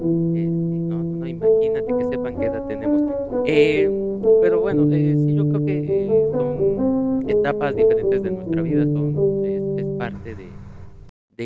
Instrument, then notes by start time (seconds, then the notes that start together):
tuba
0.00 E3
1.41 A3
1.87 B3
2.36 C#4
2.83 D4
3.06 C#4
3.32 B3
3.51 A3
3.74 G3
4.23 A3
4.70 D3
5.87 G3
6.08 A3
6.32 B3
6.57 G3
6.77 C4
7.26 G#3
7.76 A3
8.02 G3
8.22 F#3
8.45 E3
8.67 D3
9.16 G3